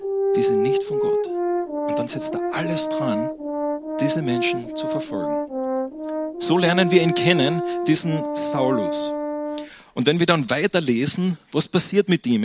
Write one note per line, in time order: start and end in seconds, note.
0.00 0.85 G4
0.85 1.24 G#4
1.24 1.66 F4
1.66 2.09 D4
2.10 2.30 D#4
2.30 2.52 F4
2.52 3.36 D#4
3.38 3.80 D4
3.80 4.19 D#4
4.19 4.62 F4
4.63 5.05 D#4
5.07 5.47 D4
5.47 5.90 C4
5.91 6.33 D#4
6.33 8.01 F4
8.01 9.70 D4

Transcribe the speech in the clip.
die sind nicht von Gott. Und dann setzt er alles dran, diese Menschen zu verfolgen. So lernen wir ihn kennen, diesen Saulus. Und wenn wir dann weiterlesen, was passiert mit ihm?